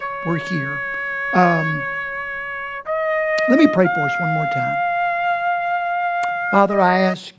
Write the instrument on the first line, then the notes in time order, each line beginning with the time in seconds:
trumpet
0.00 C#5
2.85 D#5
3.83 F5
6.69 D#5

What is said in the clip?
we're here. Um, let me pray for us one more time. Father, I ask